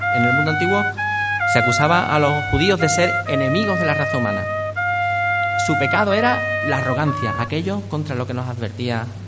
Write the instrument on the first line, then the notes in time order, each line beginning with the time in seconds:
trumpet
0.00 F5
0.46 F#5
0.96 G#5
1.39 F5
1.84 F#5
2.79 F5
3.25 D#5
4.75 F5
6.08 D#5
7.04 C#5